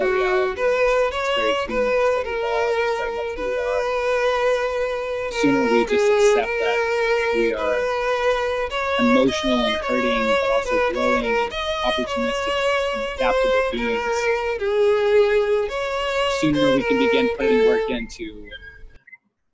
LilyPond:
\new Staff \with { instrumentName = "violin" } { \time 4/4 \tempo 4 = 107 fis'4 b'4 cis''4 b'4 | ais'2 b'2~ | b'4. ais'4 gis'4 ais'8~ | ais'4. b'2 cis''8~ |
cis''8 dis''4 cis''4. b'8 cis''8 | ais'8 dis''4 cis''2 c''8~ | c''8 ais'4. gis'2 | cis''4. c''8 ais'4 a'4 | }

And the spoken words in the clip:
our reality and it's it's very human it's very raw it's very much who we are. Sooner we just accept that we are emotional and hurting but also growing and opportunistic and adaptable beings sooner we can begin putting work into